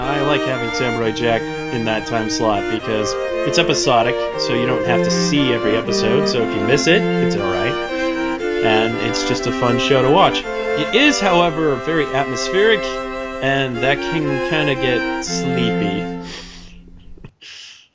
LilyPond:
<<
  \new Staff \with { instrumentName = "violin" } { \time 4/4 \tempo 4 = 118 dis''4 f''4 g''2~ | g''4 f''8 dis''2 d''8~ | d''8 c''2 d''4 dis''8~ | dis''8 f''2 g''4.~ |
g''8 f''2 e''4. | f''16 g''16 f''2 e''4.~ | e''2. f''8 g''8 | gis''4 g''4 f''2 | }
  \new Staff \with { instrumentName = "violin" } { \time 4/4 ais'1~ | ais'4. c''2 ais'8~ | ais'4. a'8 g'8 f'4 g'8~ | g'8 f'4 a'4 d''4 c''8 |
ais'8 a'4 g'2~ g'8~ | g'8 c''4 d''4 c''4.~ | c''2. gis'8 ais'8 | c''4. ais'8 a'2 | }
  \new Staff \with { instrumentName = "viola" } { \time 4/4 g'4 d'4 dis'2~ | dis'4 f'8 g'4 f'4.~ | f'8 g'4 f'8 dis'8 d'8 c'8 ais8~ | ais8 c'4 f'2 e'8~ |
e'8 f'4 d'4 c'4 d'8~ | d'8 a'4 g'2~ g'8~ | g'2. f'4~ | f'4 e'4 c'2 | }
  \new Staff \with { instrumentName = "cello" } { \time 4/4 dis'4 ais4 dis2 | dis'4 d'8 c'8 ais8 a4 ais8~ | ais8 dis4 f4 ais8 a8 g8~ | g8 a4 f4 ais4 c'8~ |
c'8 d'4 b4 c'4 b8~ | b8 a4 b4 c'4.~ | c'2. cis'4 | c'8 ais8 c'4 f2 | }
>>